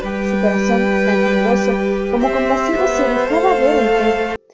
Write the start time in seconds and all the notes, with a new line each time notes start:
0.00 G3 G4 B4 G5
2.19 C4 C5 E5
2.75 B3
3.26 A3 A4 F5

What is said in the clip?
Su corazón, tan generoso como compasivo, se dejaba ver en todo,